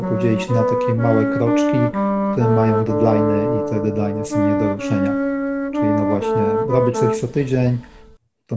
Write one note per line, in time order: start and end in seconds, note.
0.00 0.47 F#3
0.47 0.94 B3
0.97 1.44 C#4
1.44 1.91 D4
1.92 2.38 G3
2.38 2.85 A3
2.85 4.27 D3
4.29 4.76 D4
4.77 5.72 C#4
5.72 6.19 D4
6.19 6.66 A3
6.67 6.90 B3
6.92 7.16 A3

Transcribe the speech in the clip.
podzielić na takie małe kroczki, które mają deadlines i te deadlines są nie do ruszenia. Czyli no właśnie robić coś co tydzień, to